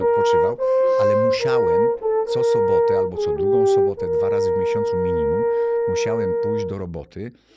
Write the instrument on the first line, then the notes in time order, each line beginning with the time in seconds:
horn
0.00 A#4
0.58 C5
1.40 A#4
2.01 A4
2.26 A#4
3.14 G#4
3.36 G4
3.97 A#4